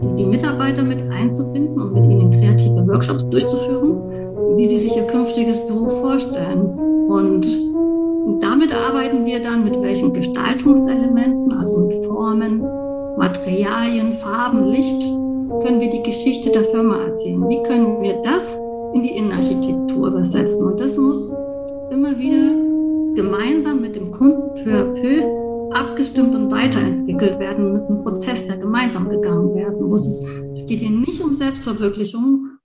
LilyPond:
\new Staff \with { instrumentName = "tuba" } { \time 4/4 \tempo 4 = 62 b,2 ais,4 b,8 b8 | fis8 gis8 ais4 b8 cis'8 dis'4 | e'4 ais4 b4 c'4 | gis4 cis'2 c'4 |
ais4 a4 ais2 | c'4 gis4 cis'4 dis'4 | gis4 cis'8 b8 ais4 c'4 | cis'4 fis4 gis4 cis4 | }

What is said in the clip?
die, die Mitarbeiter mit einzubinden und mit ihnen kreative Workshops durchzuführen, wie sie sich ihr künftiges Büro vorstellen. Und damit arbeiten wir dann mit welchen Gestaltungselementen, also mit Formen, Materialien, Farben, Licht, können wir die Geschichte der Firma erzählen. Wie können wir das in die Innenarchitektur übersetzen? Und das muss immer wieder gemeinsam mit dem Kunden peu à peu abgestimmt und weiterentwickelt werden, muss ein Prozess, der gemeinsam gegangen werden muss. Es, es geht hier nicht um Selbstverwirklichung